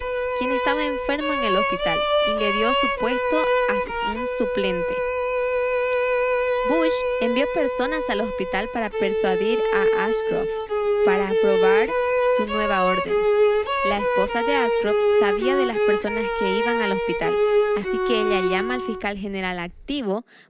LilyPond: \new Staff \with { instrumentName = "violin" } { \time 4/4 \tempo 4 = 101 b'2 cis''4 d''4 | cis''4 b'4. ais'8 b'4~ | b'1~ | b'2. a'4~ |
a'2 gis'4 a'4 | b'4 cis''4 gis'4 cis''8 b'8 | ais'4 gis'4 fis'8 gis'8 ais'4~ | ais'4 gis'4 fis'2 | }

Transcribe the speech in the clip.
quien estaba enfermo en el hospital y le dio su puesto a un suplente. Bush envió personas al hospital para persuadir a Ashcroft para aprobar su nueva orden. La esposa de Ashcroft sabía de las personas que iban al hospital, así que ella llama al fiscal general activo